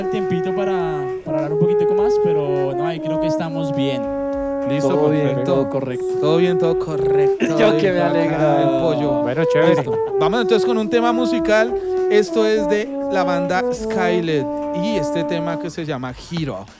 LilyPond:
\new Staff \with { instrumentName = "horn" } { \time 4/4 \tempo 4 = 122 fis'2~ fis'8 dis'8 gis'4~ | gis'4 fis'8 f'8 dis'4 cis'4~ | cis'1 | fis'2 g'4 e'4 |
d'4 e'4 d'4 b'4 | a'8 g'8 fis'4 e'4. fis'16 g'16 | fis'4 e'8 d'8 cis'4. b8 | a4 d'2. | }